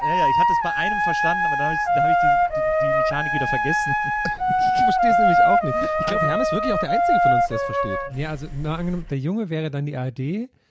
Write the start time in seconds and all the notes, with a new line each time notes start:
0.00 A#5
0.61 G#5
1.86 F5
2.49 D#5
3.11 G#5
4.38 F#5
4.98 F5
5.60 D#5
6.86 F5
7.50 C#5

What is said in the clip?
Ja, ja, ich hatte es bei einem verstanden, aber dann habe ich, da hab ich die, die, Mechanik wieder vergessen. Ich verstehe es nämlich auch nicht. Ich glaube, Herm ist wirklich auch der Einzige von uns, der es versteht. Ja, also mal angenommen, der Junge wäre dann die ARD,